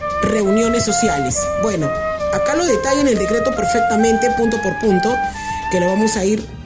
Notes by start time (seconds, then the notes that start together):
0.00 D5
0.44 E5
0.87 F5
1.34 D5
1.79 D#5
2.18 D5
2.66 C5
3.13 D#5
3.56 F5
3.98 G5
4.41 G#5
4.88 G5
5.33 A5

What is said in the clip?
reuniones sociales. Bueno, acá lo detalla en el decreto perfectamente, punto por punto, que lo vamos a ir